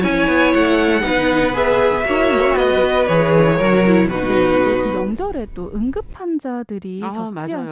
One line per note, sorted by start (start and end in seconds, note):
0.00 0.27 C#4
0.00 1.01 E4
0.00 1.02 C#5
0.00 0.53 G#5
0.27 0.53 B3
0.53 1.02 A3
0.53 1.55 F#5
1.01 2.04 B3
1.01 1.52 D#4
1.01 2.05 B4
1.52 2.03 G#4
1.52 2.57 E5
2.04 2.55 A#3
2.04 3.06 F#4
2.04 2.57 C#5
2.56 3.07 B3
2.56 3.56 B4
2.56 3.06 D#5
3.06 3.60 E3
3.06 3.59 G#4
3.06 4.08 C#5
3.56 4.07 F#3
3.56 3.86 F#4
3.56 4.07 A#4
3.86 4.11 E4
4.07 5.09 B2
4.07 5.13 D#4
4.07 5.10 F#4
4.07 5.11 B4